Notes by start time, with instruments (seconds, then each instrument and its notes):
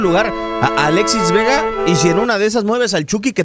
0.00 cello A3, saxophone E4, viola C#5, oboe E5
1.14 saxophone A4
1.72 saxophone G4, viola B4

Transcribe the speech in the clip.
lugar a a Alexis Vega y si en una de esas mueves al Chucky que